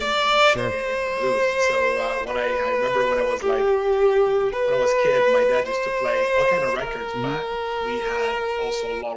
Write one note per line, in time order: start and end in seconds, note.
0.00 0.55 D5
0.57 2.26 C5
2.26 3.40 B4
3.41 4.52 G4
4.52 5.64 B4
5.64 6.78 C5
6.78 9.03 A#4